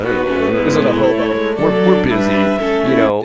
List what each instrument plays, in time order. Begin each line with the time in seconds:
0.00 cello B3, viola D#4, violin F#4, clarinet B4
0.27 cello A3, viola C#4
0.51 cello G#3, viola B3, violin E4
1.04 cello A3, viola A3, clarinet C#5
1.33 cello G#3
1.55 cello F#3, violin A4, clarinet D5
1.85 viola D4
2.06 cello G3, violin B4, clarinet E5
2.58 cello A3, viola C#4, violin A4
2.86 violin E4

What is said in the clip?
I don't know. This is a hobo. We're we're busy, you know,